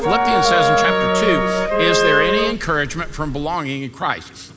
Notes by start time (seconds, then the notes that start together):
0.00 A#3 A#4 C#5 F#5
0.42 G#3 F5
0.85 F#3 D#5
1.69 G#3 G#4 C5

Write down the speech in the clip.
Philippians says in chapter 2 Is there any encouragement from belonging in Christ?